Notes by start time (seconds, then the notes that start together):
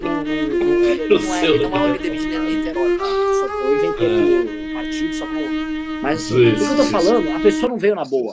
0.02 D4
0.25 D#4
0.50 F4
0.98 D#4
1.71 D4
1.99 D#4
2.74 F4
2.98 G4
3.48 G#4
3.98 F4
4.45 D#4
6.43 D4
6.93 D#4